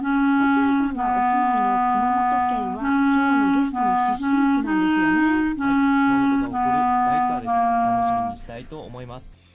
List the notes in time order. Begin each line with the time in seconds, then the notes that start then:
0.00 C#4
0.94 B3
2.79 C#4
3.71 B3
4.17 C#4
4.63 D#4
5.56 C#4
6.50 B3
7.43 A#3